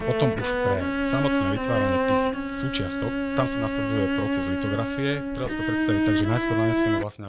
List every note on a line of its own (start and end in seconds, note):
0.00 0.37 A3
0.40 0.79 B3
0.79 1.55 C#4
1.55 2.33 C4
2.33 5.45 C#4
5.48 6.24 D#4
6.24 7.02 E4